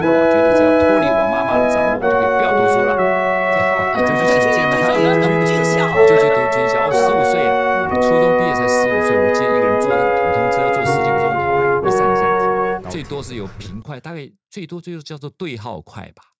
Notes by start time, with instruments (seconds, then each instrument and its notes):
0.00 tuba E4, trombone B4, horn E5, trumpet G#5
0.50 tuba D#4
1.00 tuba C#4, trombone E4
1.48 tuba B3, horn D#5
2.00 tuba A#3, trombone F#4, horn C#5, trumpet F#5
2.48 tuba G#3
2.96 tuba F#3, trumpet E5
3.95 tuba B3, horn B4, trumpet D#5
4.93 tuba E3, trombone G#4, trumpet E5
5.91 tuba A3, trombone A4, horn C#5
6.90 tuba A#3, trombone F#4, trumpet F#5
7.90 tuba B3, horn B4, trumpet D#5
8.89 trombone G#4
9.83 tuba C#4, trumpet F5
10.84 tuba C#3, trombone F#4, horn A#4
11.33 trombone F4, horn G#4
11.83 tuba F#3, trombone F#4, horn A#4, trumpet C#5